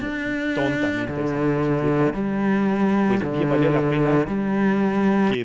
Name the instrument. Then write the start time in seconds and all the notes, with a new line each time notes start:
cello
0.00 D4
1.08 D3
2.13 G3
3.22 D3
4.27 G3